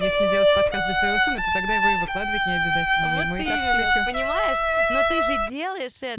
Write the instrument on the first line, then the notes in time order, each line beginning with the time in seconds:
violin
0.00 D5
0.71 F#5
1.37 A5
2.07 G5
3.44 F#5
4.13 E5